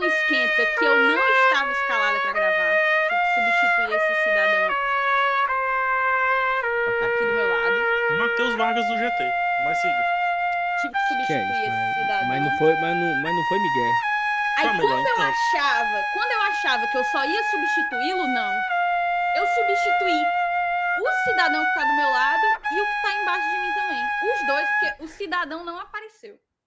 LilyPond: \new Staff \with { instrumentName = "trumpet" } { \time 4/4 \tempo 4 = 77 dis''4 ais'8 c''8 cis''4 dis''4 | f''4 dis''4 cis''4 c''4~ | c''8 ais'2~ ais'8 f''4~ | f''2 g''2~ |
g''4 ais''4 gis''4 ais''4 | gis''2. fis''4 | f''2. fis''4 | a''4 gis''2. | }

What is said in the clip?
um esquenta que eu não estava escalada para gravar tive que substituir esse cidadão tá aqui do meu lado. Matheus Vargas do GT, mas siga. Tive que substituir que é esse mas, cidadão. Mas não foi, mas não, mas não foi Miguel. Aí quando melhor, eu então. achava, quando eu achava que eu só ia substituí-lo, não. Eu substituí o cidadão que tá do meu lado e o que tá embaixo de mim também. Os dois, porque o cidadão não apareceu.